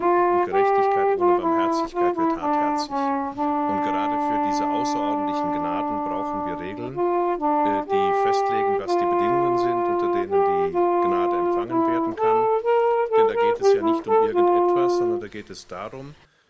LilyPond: \new Staff \with { instrumentName = "saxophone" } { \time 4/4 \tempo 4 = 126 f'4 g'4. f'8 e'4 | f'8 e'8 d'4 cis'4 d'4~ | d'1~ | d'2~ d'8 f'4 d'8~ |
d'8 g'2 f'4.~ | f'4. g'4 f'4.~ | f'8 e'4 a'4 ais'4 a'8 | ais'8 g'8 e'8 a'8 f'2 | }